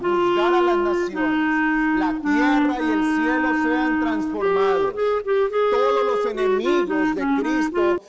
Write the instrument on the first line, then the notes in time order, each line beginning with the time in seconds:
clarinet
0.00 F4
1.12 D#4
2.20 D4
2.75 D#4
4.37 G4
4.94 G#4
5.24 G4
5.49 G#4
6.34 F#4
6.61 F4
6.86 D#4
7.16 C#4
7.41 D#4
7.71 F4